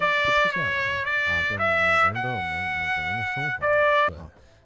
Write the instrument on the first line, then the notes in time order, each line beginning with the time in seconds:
trumpet
0.00 D5
0.52 C#5
1.05 D5
1.58 E5
2.14 F#5
3.61 D5